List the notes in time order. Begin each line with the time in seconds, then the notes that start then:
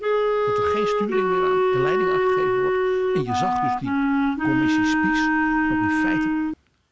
0.00 G#4
1.08 F#4
3.24 B3
3.83 C#4
4.37 D#4